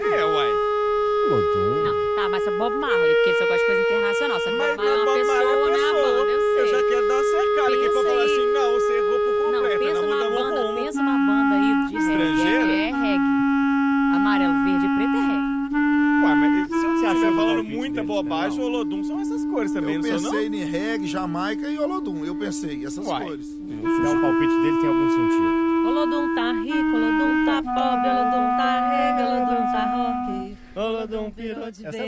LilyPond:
\new Staff \with { instrumentName = "clarinet" } { \time 4/4 \tempo 4 = 63 gis'2. ais'4~ | ais'4 gis'2.~ | gis'2.~ gis'8 cis'8~ | cis'8 dis'4 cis'2~ cis'8~ |
cis'8 d'4 e'4 d'4.~ | d'1~ | d'4 e'2. | dis'4 b2. | }